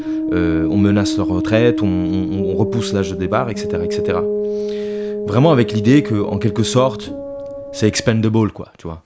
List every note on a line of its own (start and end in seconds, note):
0.00 2.35 D#4
2.35 3.52 G3
3.52 7.05 G#3
7.06 8.24 C#4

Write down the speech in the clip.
on menace leur retraite, on repousse l'âge de départ, etc., etc. Vraiment avec l'idée que, en quelque sorte, c'est expendable, quoi, tu vois.